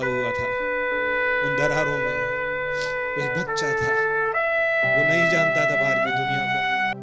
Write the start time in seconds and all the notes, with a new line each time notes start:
0.01 B4
3.47 A4
4.33 E5
6.06 F#5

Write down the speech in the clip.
हुआ था, उन दरारों में वो एक बच्चा था। वो नहीं जानता था बाहर की दुनिया को।